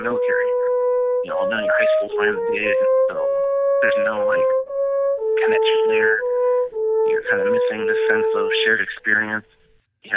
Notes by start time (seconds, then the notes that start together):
0.00 B4
1.28 C#5
1.55 D#5
2.09 G#4
2.33 A#4
2.61 C5
3.12 C#5
4.14 C5
4.66 C#5
5.18 A4
6.18 B4
6.72 A4
7.25 B4
7.75 A4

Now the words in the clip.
military. You know, none of your high school friends did, so there's no like connection there. You're kind of missing the sense of shared experience. You